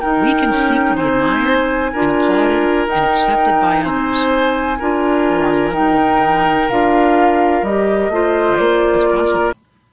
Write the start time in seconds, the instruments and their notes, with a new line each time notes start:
0.00 clarinet D#4, bassoon D#4, oboe A#4, flute G5
0.49 bassoon C#4
0.95 bassoon C4, oboe C5, flute G#5
1.92 bassoon D4, clarinet F4, oboe A#4
2.86 bassoon D#4, clarinet D#4, flute G5
3.83 bassoon C4, oboe C5, flute G#5
4.78 bassoon D4, clarinet F4, oboe A#4
5.71 bassoon D#4, clarinet D#4, flute G5
6.69 bassoon D4, clarinet F4, flute F5
7.62 bassoon G3, clarinet G4, flute D#5
8.09 bassoon A3, clarinet F4, oboe C5
8.56 bassoon A#3, flute D5
9.09 oboe A#4